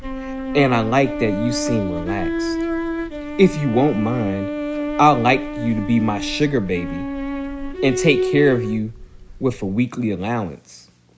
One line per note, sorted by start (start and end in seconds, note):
0.00 1.03 C4
1.03 2.06 D4
2.06 3.09 E4
3.09 6.71 D4
6.72 7.74 C#4
7.74 8.77 F#4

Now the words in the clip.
And I like that you seem relaxed. If you won't mind, I'd like you to be my sugar baby and take care of you with a weekly allowance.